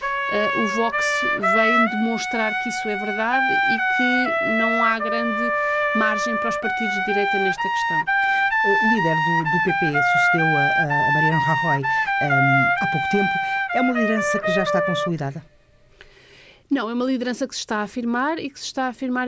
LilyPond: \new Staff \with { instrumentName = "trumpet" } { \time 4/4 \tempo 4 = 127 cis''2 d''4 e''4 | fis''2. g''4 | fis''4 e''4. d''4.~ | d''2 fis''4 g''4 |
ais''4 g''4 a''4 ais''4 | a''8 g''8 f''4 g''4 a''4 | ais''4 a''8 g''8 f''4 g''4~ | g''4 f''8 dis''8 d''8 dis''8 d''4 | }